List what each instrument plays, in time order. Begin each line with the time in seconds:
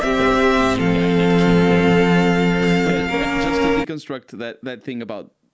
0.00 viola C4, cello C4, violin G4 E5
0.77 cello F3, violin A4 F5
3.08 cello A#3, viola C#4, violin A#4